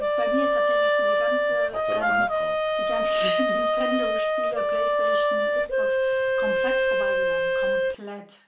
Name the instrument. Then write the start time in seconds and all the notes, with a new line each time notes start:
clarinet
0.00 D5
1.72 D#5
2.00 F5
2.28 D#5
4.53 D5
5.68 C5